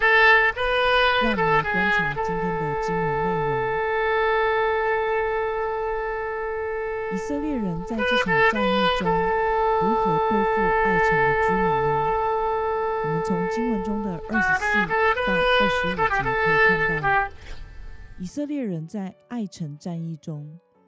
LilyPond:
\new Staff \with { instrumentName = "oboe" } { \time 4/4 \tempo 4 = 111 a'4 b'4. a'8 gis'4 | a'1~ | a'1~ | a'2~ a'8. b'8 a'8 b'16~ |
b'8. a'2.~ a'16~ | a'1~ | a'2~ a'8 fis'8 gis'8 a'8 | b'4. a'16 g'16 a'4. g'8 | }